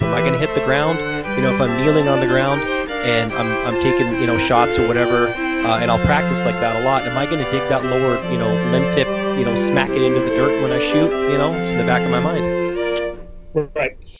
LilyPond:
<<
  \new Staff \with { instrumentName = "violin" } { \time 4/4 \tempo 4 = 146 e''2 fis''4 g''4 | a''2 g''4 f''4 | g''4 a''4 g''4 f''4 | g''2 f''2~ |
f''2. e''4 | d''1 | c''2 d''4 e''4 | f''2 c''4 d''4 | }
  \new Staff \with { instrumentName = "violin" } { \time 4/4 b'4 c''2 b'4 | e''4 d''8 c''8 ais'8 c''8 d''4 | c''2~ c''8 ais'8 a'4 | d''4 c''2.~ |
c''4 d''2 c''4~ | c''2. b'4 | g'4 a'4. g'4. | a'2. ais'4 | }
  \new Staff \with { instrumentName = "viola" } { \time 4/4 g'4 a'2 g'4~ | g'4 f'4 g'4 ais'4 | g'4 f'4 e'4 f'4~ | f'4 e'4 a'2~ |
a'2 g'2 | a'2 g'4 f'4 | e'2 d'4 c'4~ | c'2 f'2 | }
  \new Staff \with { instrumentName = "cello" } { \time 4/4 e4 a4 d4 g4 | c'4 d'4 dis'4 d'4 | e'4 f'4 c'4 d'8 c'8 | ais4 c'4 f2 |
f'4 d'4 b4 c'4 | f2 g2 | c4 a4 b4 c'4 | f2. ais4 | }
>>